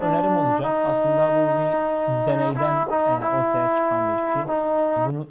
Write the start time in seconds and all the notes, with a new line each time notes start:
0.00 D4
0.62 D#4
2.55 E4
2.90 D#4
3.20 E4
4.47 D#4